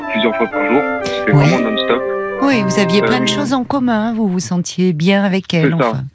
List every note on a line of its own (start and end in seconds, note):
0.00 0.51 C#4
0.00 0.50 E4
0.00 0.51 E5
0.00 0.27 A5
0.31 0.51 G5
0.51 0.75 D4
0.51 0.99 A4
0.51 1.75 D5
0.51 1.01 F5
0.75 1.00 C4
0.99 1.29 B3
0.99 2.35 G4
0.99 1.26 G5
1.27 1.53 G3
1.27 1.51 F5
1.51 2.01 C4
1.51 1.99 D#5
1.75 2.24 C5
1.99 2.51 G3
1.99 2.48 D5
2.28 2.51 B4
2.37 2.50 F4
2.50 3.51 C3
2.50 3.49 D#4
2.50 3.50 G4
2.50 3.50 C5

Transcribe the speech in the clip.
Plusieurs fois par jour. C'était Oui. vraiment non-stop. Oui, vous aviez plein de choses en commun. Vous vous sentiez bien avec elle, ça.